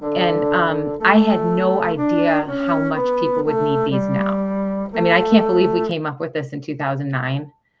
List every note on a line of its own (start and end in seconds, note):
0.00 0.98 D3
0.99 1.96 A3
1.96 2.45 D4
2.46 2.93 C#4
2.93 3.42 B3
3.46 3.90 A3
3.90 4.88 G3
4.92 5.91 A3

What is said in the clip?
And um, i had no idea how much people would need these now. I mean i can't believe we came up with this in 2009